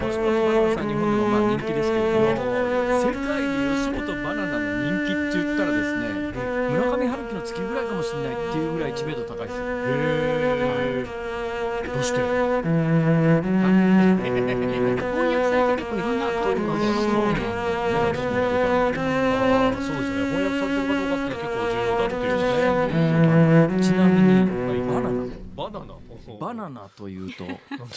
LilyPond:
\new Staff \with { instrumentName = "cello" } { \time 4/4 \tempo 4 = 76 a4 gis4 a4 b4 | cis'4 d'2. | b4 ais2. | b2 ais4 b4 |
e4 fis4 b,4 b4 | ais4 gis4 ais4 b4 | c'4 cis'2 ais4 | b4 e4 fis4 b,4 | }